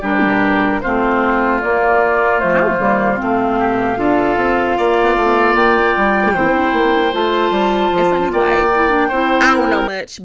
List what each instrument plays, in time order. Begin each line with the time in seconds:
0.00 bassoon G3, clarinet D4, oboe G4, flute A#4
0.81 bassoon A3, clarinet C4, oboe F4, flute C5
1.61 clarinet A#3, bassoon A#3, flute D5
2.39 bassoon F3, clarinet A3, flute C5
2.78 bassoon G3, clarinet A#3
3.17 bassoon A3, clarinet C4, flute F5
3.59 oboe G4
3.96 bassoon D4, clarinet F4, oboe A4
4.37 bassoon C4
4.77 bassoon A#3, oboe D5
5.16 bassoon A3
5.54 bassoon A#3, flute G5
5.96 bassoon G3
6.34 bassoon C4, clarinet E4, oboe C5
6.73 bassoon A#3
7.12 bassoon A3, clarinet F4, flute A5
7.50 bassoon G3
7.91 bassoon F3
8.32 bassoon A#3, oboe D5, flute G5
8.74 clarinet E4
8.89 clarinet D4
9.08 bassoon C4, clarinet E4, oboe C5
9.53 oboe A#4